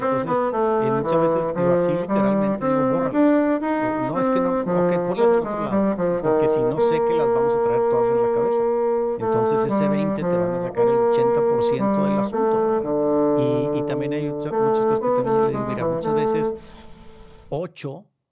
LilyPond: \new Staff \with { instrumentName = "bassoon" } { \time 4/4 \tempo 4 = 116 c'8 b8 a4 e4 f4 | g4 c'4 d'4 dis'4 | c'4 f4 ais8 gis8 g8 f8 | dis4 ais2.~ |
ais4.~ ais16 a4 g4 f16~ | f8. ais2 g4 a16~ | a8. d2.~ d16 | a4 b8 a8 gis8 e8 a4 | }